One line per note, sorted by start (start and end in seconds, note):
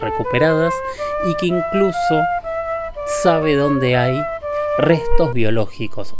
0.00 0.23 A4
0.23 0.47 B4
0.47 0.95 C5
0.97 1.46 D5
1.48 1.92 E5
1.92 2.41 F5
2.42 2.91 E5
2.95 3.41 D5
3.41 3.90 C#5
3.92 4.40 E5
4.41 4.88 D5
4.88 5.33 A#4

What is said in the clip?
recuperadas, y que incluso sabe dónde hay restos biológicos,